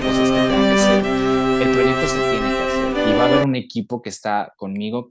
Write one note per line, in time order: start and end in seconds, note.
0.00 0.52 C3
0.00 0.76 C4
0.00 3.44 G4
0.00 0.49 D#5
0.49 1.02 G3
0.49 1.00 D5
0.78 1.04 B3
1.02 2.41 C3
1.02 2.94 C4
1.02 2.94 E5
2.41 2.91 C4
2.91 3.42 B3
2.91 3.44 D4
2.91 3.44 D5